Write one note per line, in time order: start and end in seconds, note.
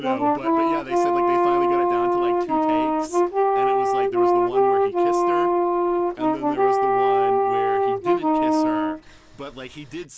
0.00 0.17 C4
0.17 0.38 D4
0.40 0.81 E4
0.86 2.45 F4
2.45 3.07 D#4
3.08 3.28 F4
3.30 4.09 G4
4.09 4.50 F4
4.50 4.89 G4
4.89 6.13 F4
6.16 6.37 D#4
6.38 6.55 D4
6.55 7.99 G4
8.00 8.19 F4
8.19 9.01 D#4